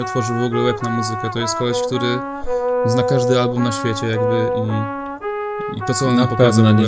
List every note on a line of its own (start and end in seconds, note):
0.00 0.51 F#4
0.51 0.79 G#4
0.80 1.35 F#4
1.38 1.66 E4
1.66 1.90 B3
1.90 2.45 C#4
2.45 3.55 B3
3.57 4.12 C#4
4.13 4.68 B3
4.69 5.21 C#4
5.21 5.76 G#4
5.80 6.85 F#4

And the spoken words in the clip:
otworzył w ogóle łeb na muzykę. To jest koleś, który zna każdy album na świecie jakby i, i to co on na pokazał pewno w